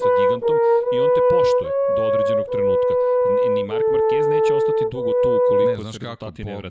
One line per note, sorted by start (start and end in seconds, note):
0.00 0.40 B4
0.41 0.82 A#4
0.82 1.63 B4
1.63 2.45 C#5
2.47 3.68 B4
3.68 4.92 A4
4.94 5.75 B4